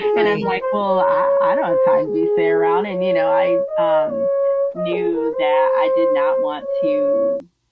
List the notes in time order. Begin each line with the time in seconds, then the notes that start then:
0.00 G#4
0.41 A#4
0.60 C5
0.84 C#5
1.66 C5
2.04 G#4
2.87 C#5
3.68 D#5
4.09 C#5
4.75 D#5
4.92 G#4
5.14 A#4
5.32 C5
6.59 C#5